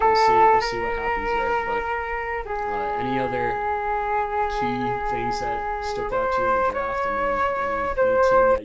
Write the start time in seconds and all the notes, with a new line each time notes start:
0.00 A4
0.60 A#4
2.45 G#4
6.11 C5
6.73 C#5
7.96 C5